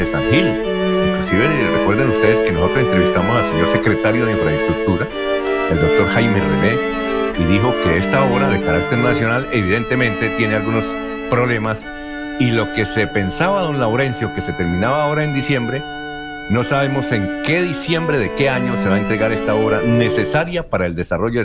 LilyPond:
<<
  \new Staff \with { instrumentName = "violin" } { \time 4/4 \tempo 4 = 94 cis''4 d''4 e''8 d''8 cis''4 | d''4 e''8 d''8 cis''2 | d''8 e''8 f''4 e''4. d''8~ | d''8 e''8 f''16 g''16 f''4 e''4.~ |
e''2~ e''8 fis''4.~ | fis''1~ | fis''1~ | fis''4 e''4. d''4. | }
  \new Staff \with { instrumentName = "violin" } { \time 4/4 a'2 b'4 a'4~ | a'4 b'4 a'2 | g'4 a'8 ais'4 a'8 g'8 f'8~ | f'8 ais'4 a'8 gis'8 a'4.~ |
a'1~ | a'1~ | a'1 | b'2 a'2 | }
  \new Staff \with { instrumentName = "viola" } { \time 4/4 e'4 fis'4 e'2 | fis'4 e'2. | d'2~ d'8 cis'4 d'8~ | d'2.~ d'8 cis'8~ |
cis'2~ cis'8 d'4.~ | d'1~ | d'1~ | d'2 cis'4 fis'4 | }
  \new Staff \with { instrumentName = "cello" } { \time 4/4 a4 fis4 gis4 a4 | gis8 fis8 gis4 a2 | ais4 a8 g4 a4 ais8 | a8 g4 d4 a4.~ |
a2~ a8 d'4.~ | d'8 d2.~ d8~ | d2 d'4. cis'8 | b8 a8 g4 a4 d4 | }
>>